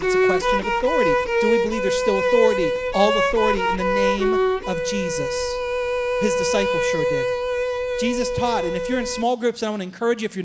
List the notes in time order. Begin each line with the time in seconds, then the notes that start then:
0.01 F#4
0.40 B4
0.62 A#4
0.86 B4
1.26 A#4
1.70 B4
2.92 C#5
3.36 B4
3.56 A#4
3.78 B4
4.19 F#4
4.62 B4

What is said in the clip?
It's a question of authority. Do we believe there's still authority? All authority in the name of Jesus. His disciples sure did. Jesus taught, and if you're in small groups, I want to encourage you, if you're